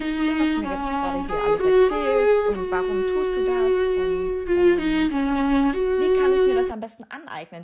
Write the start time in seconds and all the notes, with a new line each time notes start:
0.00 D#4
0.63 C#4
1.29 G#4
1.59 F#4
1.89 G#4
2.55 F#4
4.47 F4
4.78 D#4
5.10 C#4
5.73 F#4